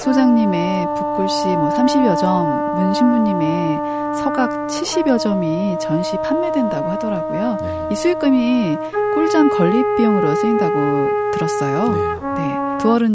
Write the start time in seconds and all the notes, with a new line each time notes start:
0.00 D4
4.90 D#4
8.92 G#4
12.20 C#4